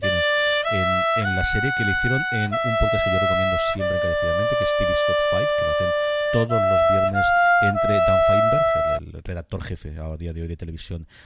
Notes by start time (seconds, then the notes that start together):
0.01 D5
0.63 E5
1.23 F#5
2.51 E5
3.78 D5
6.49 E5
7.12 F5
7.73 E5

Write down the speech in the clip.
tiene en, en la serie, que le hicieron en un podcast que yo recomiendo siempre encarecidamente, que es TV Stott 5, que lo hacen todos los viernes entre Dan Feinberg, el, redactor jefe a día de hoy de televisión